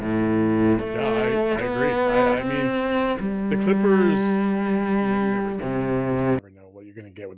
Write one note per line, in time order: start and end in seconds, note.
0.00 0.79 A2
0.79 1.59 A3
1.59 2.37 B3
2.37 3.17 C4
3.19 5.59 G3
5.61 6.39 C3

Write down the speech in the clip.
Yeah, I I agree. I I mean, the Clippers. You know, you never you, you just never know what you're going to get with